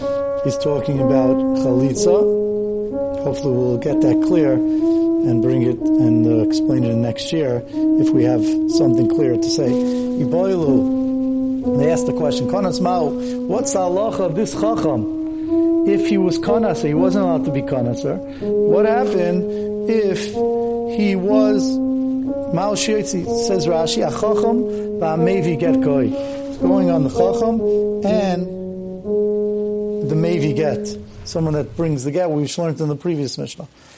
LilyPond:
\new Staff \with { instrumentName = "tuba" } { \time 4/4 \tempo 4 = 62 cis'4 c'4 gis4 cis'4 | dis'4 e'4 dis'4 cis'4 | dis'4 e'4 b4 c'4 | b2 cis'4 dis'4 |
e'4 ais8 c'8 cis'4 gis4~ | gis4 ais4 c'4 cis'4 | ais4 gis4 ais8 c'8 cis'8 c'8 | ais8 gis8 fis4 gis2 | }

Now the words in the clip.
is talking about chalitza. Hopefully, we'll get that clear and bring it and uh, explain it next year if we have something clear to say. Iboilu. They asked the question, Kanas Mao, what's the halacha of this chacham? If he was kanasa, he wasn't allowed to be kanasa. What happened if he was Mao Shiotzi, says Rashi, a chacham va'amevi get koi. It's going on the chacham and the mevi get. Someone that brings the get, We've learned in the previous Mishnah